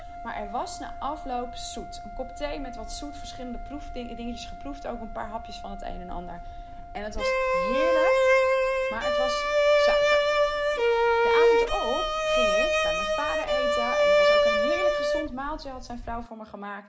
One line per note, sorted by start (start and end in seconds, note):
0.00 7.16 F5
7.18 8.98 C5
9.01 10.77 D5
10.77 11.67 A#4
11.67 13.47 D#5
13.47 15.26 D5